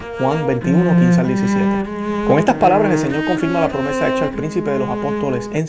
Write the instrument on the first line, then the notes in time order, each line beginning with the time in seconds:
cello
0.00 A#3
0.63 F3
1.24 G3
1.85 G#3
2.48 D#3
3.09 D#4
3.39 C#4
3.70 C4
4.33 G#3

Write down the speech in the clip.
Juan 21, 15 al 17. Con estas palabras el Señor confirma la promesa hecha al príncipe de los apóstoles en